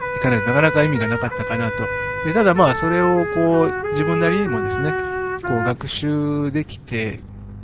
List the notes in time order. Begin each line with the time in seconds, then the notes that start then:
0.00 B4
0.94 A#4
1.30 B4
2.55 A4
3.16 G#4
3.53 F#4
3.83 G#4
4.45 F#4
5.43 F4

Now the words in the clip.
いかないとなかなか意味がなかったかなと。でただまあ、それをこう自分なりにもですね、こう学習できて